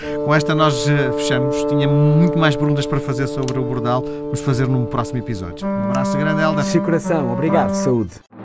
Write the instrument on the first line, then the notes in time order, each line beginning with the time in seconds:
bassoon
0.00 D3
5.60 G3
7.03 F#3
7.45 G3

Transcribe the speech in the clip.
Com esta nós eh, fechamos. Tinha muito mais perguntas para fazer sobre o Bordal. Vamos fazer num próximo episódio. Um abraço grande, Helder. De coração. Obrigado. Saúde.